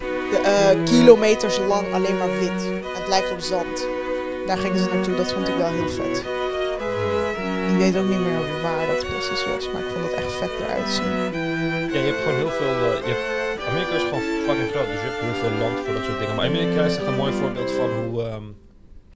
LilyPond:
<<
  \new Staff \with { instrumentName = "violin" } { \time 4/4 \tempo 4 = 106 b'4. cis''8 dis''4 cis''4~ | cis''4 dis''4 b'2 | cis''4 dis''4 b'8 cis''8 dis''4 | e''2 dis''4. e''8 |
fis''4 dis''2 e''4 | g''4 fis''4 e''4 fis''4 | g''4 a''8 g''8 f''2 | e''4 d''2 c''4 | }
  \new Staff \with { instrumentName = "violin" } { \time 4/4 fis'4 gis'8 ais'8 b'4 ais'4~ | ais'4 b'4 fis'2~ | fis'2. b'8 dis''8 | b'4 ais'4 fis'4 b'4 |
cis''4 b'2.~ | b'4 c''4 b'4 c''4 | d''4 a'2 g'4~ | g'4 a'4 g'8 f'8 e'4 | }
  \new Staff \with { instrumentName = "viola" } { \time 4/4 dis'4 e'4 fis'2~ | fis'2 dis'2 | ais4 b8 cis'8 dis'8 e'8 fis'4 | gis'4 cis'4 b4 fis'4~ |
fis'2. b4 | e'4. fis'8 g'4 a'4 | g'8 f'8 e'4 d'2 | c'2 b4 g4 | }
  \new Staff \with { instrumentName = "cello" } { \time 4/4 b4 e4 b4 fis4~ | fis4 b2. | fis4 b4 b,4 b8 ais8 | gis4 fis4 b,4 b4 |
ais4 b4. a8 g8 fis8 | e4 a4 e'4 a4 | b4 cis'4 d'4 b4 | c'4 f4 g4 c4 | }
>>